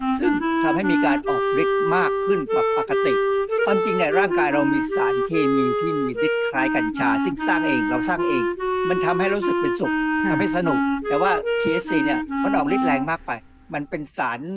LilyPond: \new Staff \with { instrumentName = "clarinet" } { \time 4/4 \tempo 4 = 147 c'8 d'8 e'4 d'4 g'4~ | g'2 a'4 g'4~ | g'8 a'16 ais'16 a'4 g'8 f'8 dis'4 | g'4 gis'2 ais'4 |
dis'4 cis'4 dis'2 | f'4 fis'2 f'4 | dis'2 cis'4 gis'4 | ais'4 dis'4 cis'4 c'4 | }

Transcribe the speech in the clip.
ซึ่งทำให้มีการออกฤทธิ์มากขึ้นกว่าปกติความจริงในร่างกายเรามีสารเคมีที่มีฤทธิ์คล้ายกัญชา ซึ่งสร้างเองเราสร้างเองมันทำให้รู้สึกเป็นสุขค่ะทำให้สนุก แต่ว่า THC เนี่ยมันออกฤทธิ์แรงมากไป มันเป็นสาร